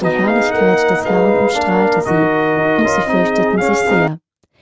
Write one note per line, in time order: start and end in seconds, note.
0.00 0.51 B3
0.00 1.53 D#4
0.00 0.26 F#4
0.00 0.27 D#5
0.26 0.50 G#4
0.26 0.51 F5
0.50 1.05 A#3
0.50 1.01 A#4
0.50 1.02 F#5
1.03 1.53 G#3
1.03 1.55 B4
1.03 2.04 F5
1.53 2.04 A#3
1.53 2.05 D4
1.53 3.09 A#4
2.04 2.56 D#3
2.04 2.83 F#4
2.04 3.57 D#5
2.56 2.82 D#4
2.83 3.06 C#4
2.83 3.07 F4
3.06 3.57 C4
3.06 3.58 D#4
3.06 4.08 G#4
3.57 3.84 C#4
3.57 3.85 C#4
3.57 4.08 F5
3.87 4.08 C4
3.87 4.08 D#4